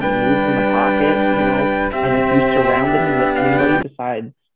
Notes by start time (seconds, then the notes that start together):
0.00 G3 D4 B4 G5
1.91 C4 G4 E5
2.85 B3 D4
3.35 F5
3.58 G5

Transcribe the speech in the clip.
He moves in the pocket, you know. And if you surrounded him with anybody besides